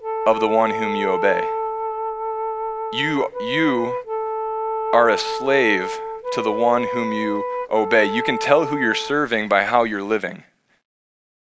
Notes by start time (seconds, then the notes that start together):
0.00 A4
3.32 B4
4.04 A4
6.22 B4
7.69 A4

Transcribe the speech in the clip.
of the one whom you obey. You, you are a slave to the one whom you obey. You can tell who you're serving by how you're living.